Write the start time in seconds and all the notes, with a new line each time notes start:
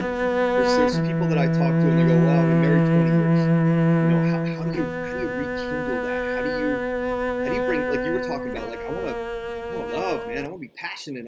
0.00 B3
0.92 E3
4.75 B3
8.58 A#3